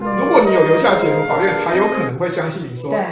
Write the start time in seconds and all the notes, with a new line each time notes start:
0.00 A#3 F4 A#4 D5
0.25 G#3
0.43 G3 D#4 D#5
0.84 G#3 C5 F5
1.28 A#3 D4 A#4
1.49 G#4
1.68 C4 D#4 G4 D#5
1.92 G#4 C5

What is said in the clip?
如果你有留下截图，法院还有可能会相信你说，